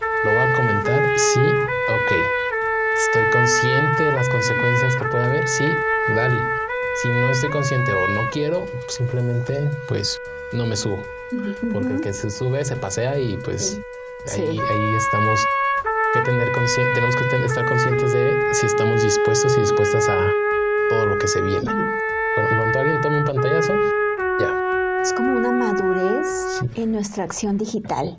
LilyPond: \new Staff \with { instrumentName = "trumpet" } { \time 4/4 \tempo 4 = 72 a'4 gis'4 b'4 a'4~ | a'4 b'4 a'2 | b'4 cis''4 b'2~ | b'1~ |
b'4. cis''4. a'8 b'8~ | b'4 a'8 gis'2~ gis'8~ | gis'2 a'2 | gis'4 fis'2. | }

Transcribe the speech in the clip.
¿lo voy a comentar? Sí, ok. ¿Estoy consciente de las consecuencias que puede haber? Sí, dale. Si no estoy consciente o no quiero, simplemente pues no me subo. Porque el que se sube se pasea y pues ahí, ahí estamos que tener tenemos que estar conscientes de si estamos dispuestos y dispuestas a todo lo que se viene. Bueno, cuando alguien tome un pantallazo, ya. Es como una madurez en nuestra acción digital.